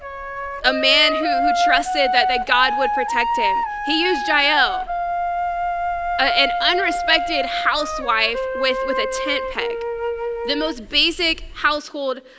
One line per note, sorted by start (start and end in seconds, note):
0.00 0.61 C#5
0.61 1.22 D#5
1.22 1.82 F5
1.83 2.43 F#5
2.47 3.07 G#5
3.07 3.65 A#5
3.65 4.54 G#5
4.54 4.84 F#5
4.86 7.74 F5
7.74 8.01 D#5
8.01 8.31 C#5
8.33 9.54 C5
9.56 10.77 A#4